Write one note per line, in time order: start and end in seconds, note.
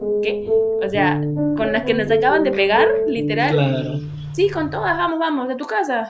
0.00 0.45 G#3
0.46 0.91 A3
0.93 1.36 D3
1.36 1.58 D4
1.62 1.83 C#4
1.83 2.05 B3
2.08 2.28 A3
2.28 2.73 G3
2.74 3.15 A3
3.15 4.05 D3